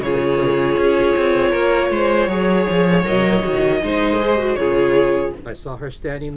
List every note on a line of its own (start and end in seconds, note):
0.00 0.76 C#3
0.00 2.29 F4
0.00 1.50 G#4
0.00 3.05 C#5
0.77 1.15 C#4
1.16 1.52 C4
1.50 1.90 A#3
1.50 1.88 A#4
1.90 2.28 G#3
1.90 2.29 C5
2.28 2.66 F#3
2.28 3.04 G#4
2.28 3.81 C#5
2.69 3.05 F3
3.04 3.43 F#3
3.04 3.42 A#4
3.04 4.55 D#5
3.42 3.82 D#3
3.42 3.80 F#4
3.82 4.56 G#3
3.82 4.19 D#4
3.82 4.58 C5
4.19 4.38 G#4
4.38 4.57 F#4
4.55 5.32 C#3
4.55 5.34 F4
4.55 5.34 G#4
4.55 5.31 C#5